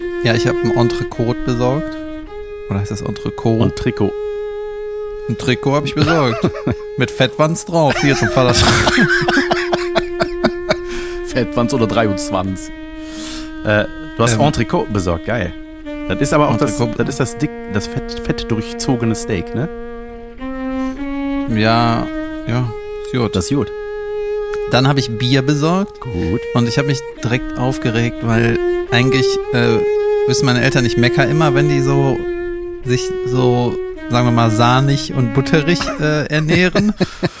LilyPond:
\new Staff \with { instrumentName = "viola" } { \time 4/4 \tempo 4 = 53 f'4 dis'4 gis'2~ | gis'2. f'4~ | f'2 d'4 dis'4~ | dis'2 d'4 ais4~ |
ais2 c'8 cis'8 dis'4 | gis'2. ais'4 | dis'4 f'8 g'8 gis'4 f'4~ | f'4 fis'4 dis'4 cis'4 | }